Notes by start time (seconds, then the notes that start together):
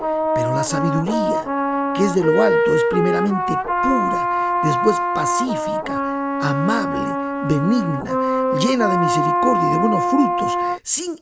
0.00 D#4
0.68 C#4
1.10 D#4
1.44 C#4
2.22 A#4
2.92 G#4
3.29 F#4
3.67 F4
5.47 D#4
5.85 C#4
8.05 C4
8.78 F4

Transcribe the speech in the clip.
Pero la sabiduría, que es de lo alto, es primeramente pura, después pacífica, amable, benigna, llena de misericordia y de buenos frutos, sin